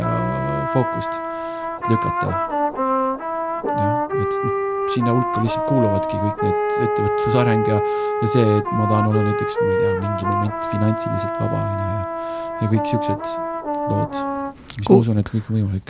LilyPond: \new Staff \with { instrumentName = "trombone" } { \time 4/4 \tempo 4 = 132 e'1 | f'4 e'8 d'8 c'4 e'4 | d'4 g'2 f'4 | dis'2 gis'2~ |
gis'2. f'4 | gis'4 ais'4 e'8 f'8 e'4~ | e'1 | d'4 e'4 d'4 cis'4 | }